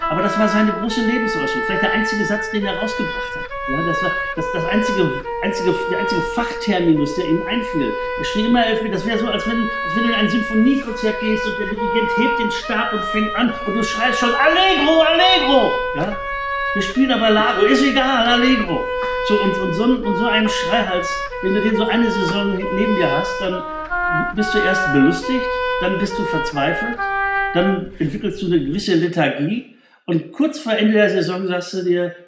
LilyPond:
\new Staff \with { instrumentName = "oboe" } { \time 4/4 \tempo 4 = 69 e'4 a'2 b'4 | cis''4 b'4 ais'2 | b'2~ b'8 cis''4.~ | cis''8 b'4 ais'4 dis''4 cis''8~ |
cis''4. b'4 cis''4 dis''8~ | dis''4 cis''8 b'4. ais'8 b'8 | cis''8 b'8 ais'4 b'4 dis'8 f'8 | fis'4 b'4 ais'8 gis'8 g'4 | }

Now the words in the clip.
Aber das war seine große Lebensäußerung. Vielleicht der einzige Satz, den er rausgebracht hat. Ja, das war das, das einzige, einzige, der einzige Fachterminus, der ihm einfiel. Er schrie immer elf Meter. Das wäre so, als wenn, als wenn du in ein Symphoniekonzert gehst und der Dirigent hebt den Stab und fängt an und du schreist schon Allegro, Allegro, ja. Wir spielen aber Lago, ist egal, Allegro. So, und, und, so, und so einen Schreihals, wenn du den so eine Saison neben dir hast, dann bist du erst belustigt, dann bist du verzweifelt, dann entwickelst du eine gewisse Lethargie und kurz vor Ende der Saison sagst du dir,